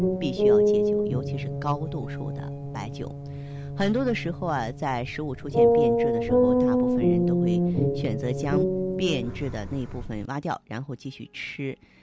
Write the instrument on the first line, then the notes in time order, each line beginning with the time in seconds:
tuba
0.00 F#3
0.37 G#3
1.10 C#3
5.54 A#3
6.29 B3
7.01 F3
7.77 C#3
8.49 F#3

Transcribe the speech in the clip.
必须要戒酒，尤其是高度数的白酒。很多的时候啊，在食物出现变质的时候，大部分人都会选择将变质的那部分挖掉，然后继续吃。